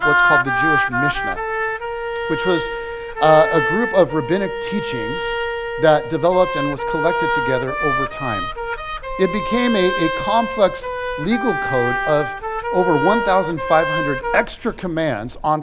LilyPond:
\new Staff \with { instrumentName = "oboe" } { \time 4/4 \tempo 4 = 133 f'4 g'4 f'8 g'8 a'4 | ais'2. a'4~ | a'4 ais'2.~ | ais'2 c''4 ais'4~ |
ais'4 d''4 dis''4 ais'8 dis''8 | c''1 | b'4 g'2~ g'8 a'8 | ais'2 c''4. ais'8 | }